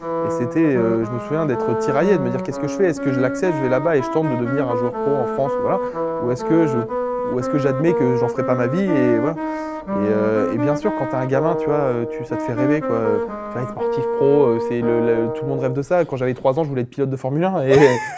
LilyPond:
\new Staff \with { instrumentName = "bassoon" } { \time 4/4 \tempo 4 = 122 e4. fis8 gis4 a4 | fis4 cis4 cis'4 dis'4 | e'8 dis'8 cis'8 b8 a4 b4 | e4 a4 b4 c'4 |
ais4 c'4 d'4 dis'4 | g4 c'8 d'8 dis'4 dis4~ | dis4 dis'8 d'8 c'8 ais8 gis4 | ais2 dis2 | }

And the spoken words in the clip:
Et c'était, euh, je me souviens d'être tiraillé, de me dire qu'est-ce que je fais? Est-ce que je l'accepte, je vais là-bas et je tente de devenir un joueur pro en France voilà Ou est-ce que je que j'admets que j'en ferai pas ma vie et voilà et, euh, et bien sûr quand tu es un gamin tu vois euh, tu, ça te fait rêver quoi. Tu vois être sportif pro euh, c'est le, le- tout le monde rêve de ça. Quand j'avais 3 ans je voulais être pilote de Formule 1 et,